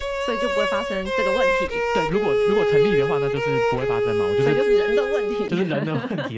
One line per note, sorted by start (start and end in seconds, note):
0.00 1.05 C#5
1.05 1.68 C5
1.69 2.11 A#4
2.12 3.35 G#4
3.35 3.77 A#4
3.80 5.48 G#4